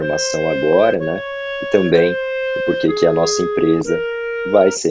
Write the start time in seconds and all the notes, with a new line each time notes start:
0.00 C5
0.99 C#5
1.93 C5
2.87 G#4
3.84 A#4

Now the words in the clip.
uma ação agora, né? E também o porquê que a nossa empresa vai ser